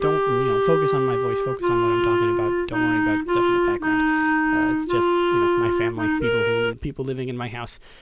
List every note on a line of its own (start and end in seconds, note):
0.00 1.60 G4
1.60 2.68 F4
2.70 3.24 D#4
3.25 3.79 F4
3.79 4.86 D#4
4.86 5.94 F4
5.95 6.20 D#4
6.20 6.73 A#4